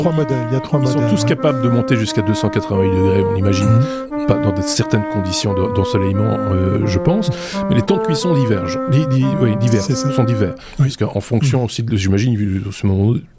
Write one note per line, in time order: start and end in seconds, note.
0.00 0.68 D#4
0.70 1.36 D4
1.36 2.04 C4
2.05 2.72 D#4
2.72 3.39 A#3
3.39 4.07 C4
4.09 4.77 D4
4.79 5.46 D#4
5.46 6.11 B3
6.11 6.80 C4
6.80 7.48 F3
7.52 7.86 G3
7.86 8.19 A3
8.19 8.51 B3
8.51 9.19 C4
9.20 9.88 G3
9.89 10.57 C4